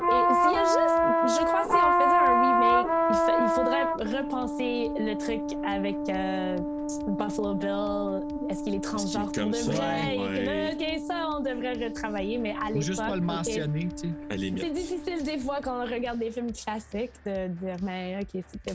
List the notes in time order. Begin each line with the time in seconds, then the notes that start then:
0.00 F4
0.54 E4
1.71 F4
2.84 E4
3.97 D4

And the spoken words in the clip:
Et s'il y a juste, je crois si on faisait un remake, il, fa- il faudrait repenser le truc avec euh, Buffalo Bill. Est-ce qu'il est transgenre pour de comme ça? vrai? Ouais. Ok, ça on devrait retravailler, mais à Ou l'époque. juste pas le mentionner, tu sais. C'est difficile des fois quand on regarde des films classiques de dire, mais ok, c'était